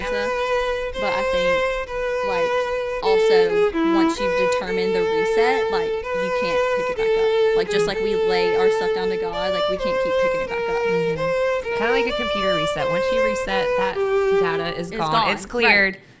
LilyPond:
\new Staff \with { instrumentName = "violin" } { \time 4/4 \tempo 4 = 129 b'2 c''2 | b'2~ b'8 a'4 gis'8 | e'4 b'4 a'2~ | a'4 b'2 a'4~ |
a'8 gis'8 a'2. | d''4 c''4. ais'4. | c''4 ais'4 d''4. c''8~ | c''4 b'4 g'2 | }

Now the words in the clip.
versa. But I think like also once you've determined the reset, like you can't pick it back up. Like just mm-hmm. like we lay our stuff down to God, like we can't keep picking it back up. Mm-hmm. yeah, it's good. Kind of like a computer reset. Once you reset, that data is It's gone. gone, It's right.